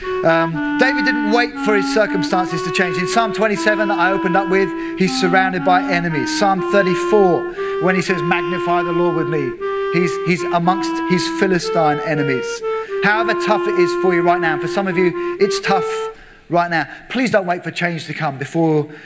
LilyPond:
\new Staff \with { instrumentName = "clarinet" } { \time 4/4 \tempo 4 = 119 fis'8 e'8 d'2 cis'4 | d'8 e'8 fis'2 e'4~ | e'2 c'4 cis'4 | dis'4 f'2 g'4 |
f'2. g'4~ | g'8 f'8 e'2 a'4 | ais'4 a'8 g'8 f'2~ | f'4. e'8 f'8 g'8 a'4 | }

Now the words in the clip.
Um, David didn't wait for his circumstances to change. In Psalm 27, I opened up with, he's surrounded by enemies. Psalm 34, when he says, Magnify the Lord with me, he's, he's amongst his Philistine enemies. However tough it is for you right now, for some of you, it's tough right now. Please don't wait for change to come before